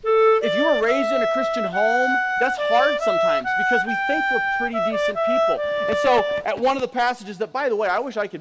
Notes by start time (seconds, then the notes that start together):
0.03 A4
0.41 D5
0.86 E5
1.71 F#5
2.57 D5
2.99 E5
3.43 F#5
3.85 G5
4.72 E5
4.91 D5
5.14 E5
5.56 D5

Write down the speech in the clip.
if you were raised in a Christian home, that's hard sometimes because we think we're pretty decent people. And so, at one of the passages that, by the way, I wish I could